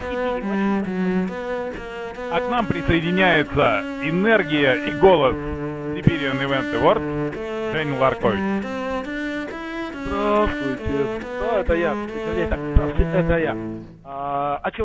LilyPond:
\new Staff \with { instrumentName = "cello" } { \time 4/4 \tempo 4 = 139 b4 g4 fis4 b4 | ais4 b4 cis'4 d'4 | cis'2 d'2 | d2 cis'4 d'4 |
d4 a4 ais4 g4 | c'4 d'4 e'4 cis'4 | d'4 a4 b4 gis4 | a4 d4 e4 a,4 | }